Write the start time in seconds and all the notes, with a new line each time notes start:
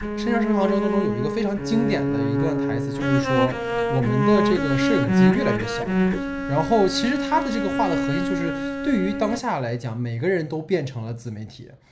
0.01 G#3
1.57 C#3
3.01 C#4
3.23 C4
3.51 A#3
4.04 G#3
4.56 C#4
5.08 F#3
5.34 G#3
5.61 A#3
5.86 F#3
6.14 C#4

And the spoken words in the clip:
《深山车行》当中有一个非常经典的一段台词，就是说我们的这个摄影机越来越小。然后，其实他的这个话的核心就是，对于当下来讲，每个人都变成了自媒体，